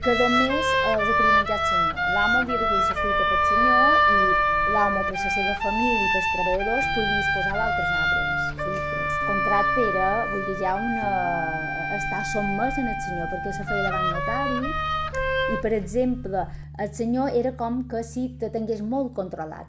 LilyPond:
\new Staff \with { instrumentName = "oboe" } { \time 4/4 \tempo 4 = 123 e''4 c''4 d''4 e''4 | f''4 e''4 d''2~ | d''2~ d''8 g''4 a''8~ | a''4. g''2 f''8~ |
f''4. d''2~ d''8~ | d''2 g''2~ | g''1 | f''8 dis''8 cis''4 dis''4 c''4 | }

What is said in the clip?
que només els podia menjar el senyor. L'amo havia de cuir la fruita pel senyor i l'amo per la seva família i pels treballadors podia disposar d'altres arbres, fruites. El contracte era, vull dir, ja una... estar sotmès en el senyor, perquè se feia davant notari, i, per exemple, el senyor era com que si te tingués molt controlat.